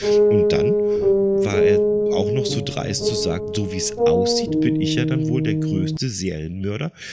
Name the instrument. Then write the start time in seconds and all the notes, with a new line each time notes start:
tuba
0.01 G#3
1.00 G3
1.51 G#3
2.48 C#3
3.00 G#3
3.97 A#3
4.46 D#3